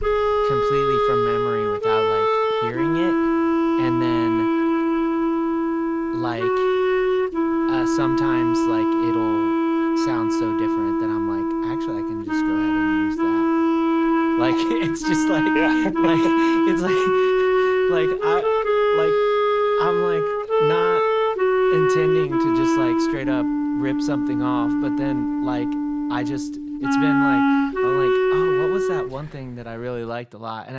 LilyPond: \new Staff \with { instrumentName = "clarinet" } { \time 4/4 \tempo 4 = 66 gis'2 a'4 e'4~ | e'2. fis'4 | e'1~ | e'4. dis'4 e'4.~ |
e'8 dis'4 e'4 fis'4. | gis'16 a'16 gis'2 a'4 fis'8~ | fis'8 e'4 d'2~ d'8~ | d'4. cis'4 fis'4. | }